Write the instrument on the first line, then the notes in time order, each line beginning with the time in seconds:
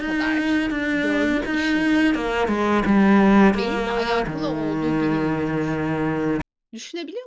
cello
0.00 D#4
0.70 D4
1.45 D#4
2.14 A#3
2.47 G#3
2.85 G3
3.54 A#3
4.26 D#3